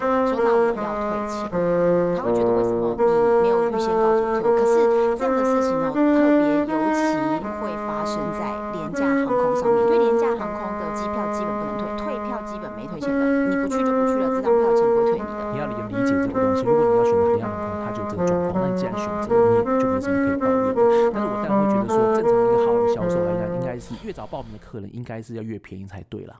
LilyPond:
\new Staff \with { instrumentName = "bassoon" } { \time 4/4 \tempo 4 = 81 c'8 ais8 gis4 f4 ais,4 | ais4 a4 ais4 c'4 | d'4 dis'4 gis2 | cis'8 b8 ais4 gis2~ |
gis4. cis'4 c'4 ais8~ | ais8 gis4 cis'8 c'8 ais4 gis8~ | gis8 f8 fis8 gis8 ais8 c'8 cis'8 c'8 | ais8 gis8 g8 a8 ais4 f4 | }